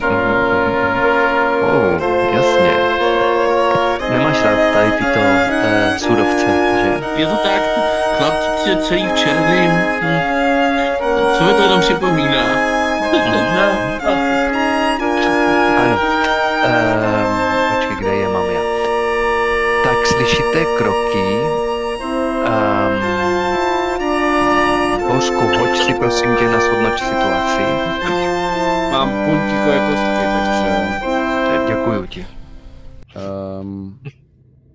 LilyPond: <<
  \new Staff \with { instrumentName = "violin" } { \time 4/4 \tempo 4 = 60 ais'2 c''4 cis''4 | dis''4 f''8 fis''8 gis''4 fis''4~ | fis''4 gis''4 f''4 fis''4 | gis''2 f''8 ais''8 gis''4 |
g''4 a''4 ais''2~ | ais''2. a''4 | ais''4 a''4 g''2 | a''4 g''2. | }
  \new Staff \with { instrumentName = "oboe" } { \time 4/4 f'2 c''4. ais'8 | gis'2 ais'2~ | ais'4 gis'2 ais'4 | gis'4 c''4 gis'4 ais'4~ |
ais'4 c''4 d''2~ | d''2 c''2 | d''4 a'4 d''4 c''4~ | c''4 b'2 c''4 | }
  \new Staff \with { instrumentName = "horn" } { \time 4/4 cis'2 f'2 | dis'4 cis'8 dis'8 f'4 dis'4~ | dis'2 cis'2 | dis'2 cis'8 dis'8 f'4 |
dis'2 f'2~ | f'2 e'4 f'4~ | f'2. e'4 | f'8 e'8 d'2 e'4 | }
  \new Staff \with { instrumentName = "bassoon" } { \time 4/4 ais,4 ais4 a4 ais4 | c'4 cis'4 d'4 dis'4~ | dis'4 c'4 cis'4 ais4 | c'4 gis4 cis'4 d'4 |
dis'4 c'4 ais2~ | ais2 c'4 f'8 e'8 | d'4 c'4 ais4 c'4 | f4 g2 c'4 | }
>>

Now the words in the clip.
mhm, mhm, mhm. Oh, jasně. Nemáš rád tady tyto uh, surovce, že? Je to tak, chlapci celý v černým, hm. co mi to jenom připomíná? Mhm. Ne. Ano. Um, počkej, kde je mám já? Tak slyšíte kroky. Um, Božku, hoď si prosím tě na shodnoť situaci. Mám puntíkové kostky, takže... Děkuju ti. Um,